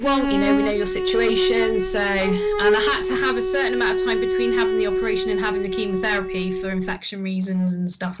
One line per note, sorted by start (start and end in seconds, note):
0.03 0.72 C#4
0.72 2.18 F#4
2.20 2.93 G#4
2.95 6.96 F#4